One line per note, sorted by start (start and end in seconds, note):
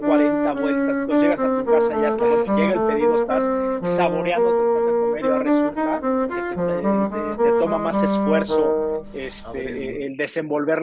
0.00 0.53 D4
0.53 1.07 C#4
1.09 1.36 D4
1.36 1.63 C4
1.65 1.90 A#3
1.90 2.17 A3
2.17 2.44 A#3
2.46 2.72 G3
2.72 2.99 A3
2.99 3.26 A#3
3.27 3.81 C4
3.81 4.34 F3
4.34 5.16 A#3
5.20 5.44 C4
5.44 5.71 D4
5.75 6.01 D#4
6.01 6.28 C4
6.28 6.55 F4
6.55 6.82 F3
6.82 7.09 G3
7.10 7.37 G#3
7.37 7.64 A#3
7.64 7.90 G#3
7.90 8.45 G3
8.47 9.01 D#3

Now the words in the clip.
40 vueltas. Entonces llegas a tu casa, ya está, bueno, llega el pedido, estás saboreando, te lo estás a comer y ahora resulta que te, te, toma más esfuerzo este, el desenvolver